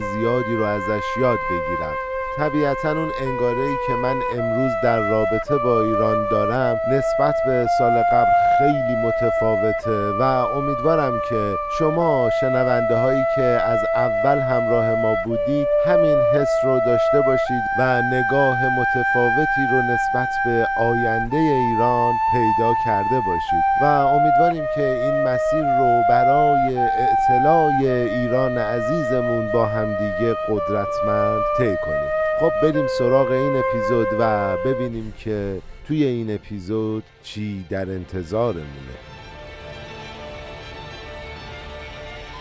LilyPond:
\new Staff \with { instrumentName = "flute" } { \time 4/4 \tempo 4 = 55 c''2. b'4 | e''4 d''4 e''4 f''4 | e''4 d''2 e''4~ | e''2 d''4 e''4 |
g''2.~ g''8 a''8~ | a''4. g''8 f''8 dis''4 f''8~ | f''8 g''4 dis''2~ dis''8 | d''4 dis''4 c''2 | }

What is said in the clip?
زیادی رو ازش یاد بگیرم. طبیعتا اون انگاره ای که من امروز در رابطه با ایران دارم نسبت به سال قبل خیلی متفاوته و امیدوارم که شما شنونده هایی که از اول همراه ما بودید همین حس رو داشته باشید و نگاه متفاوتی رو نسبت به آینده ایران پیدا کرده باشید و امیدواریم که این مسیر رو برای اطلاع ایران عزیزمون با همدیگه قدرتمند طی کنیم. خب بریم سراغ این اپیزود و ببینیم که توی این اپیزود چی در انتظارمونه.